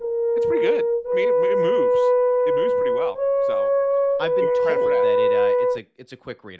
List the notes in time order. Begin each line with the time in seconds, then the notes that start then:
0.00 A#4
1.04 B4
3.15 C#5
4.20 B4